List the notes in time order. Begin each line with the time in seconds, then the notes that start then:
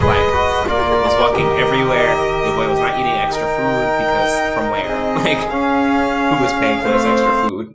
0.00 G#3 G#4 B4 D#5
0.32 F#4
0.67 A#3 F4 A#4 D5
1.31 D#3 G4 D#5
2.67 G4
3.31 D#4 A#4 G5
4.18 D#4
4.83 C4 G#4 D#5
5.49 C#4 F5
6.83 A3 C4 C5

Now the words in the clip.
Like, was walking everywhere. Your boy was not eating extra food because from where? Like, who was paying for this extra food?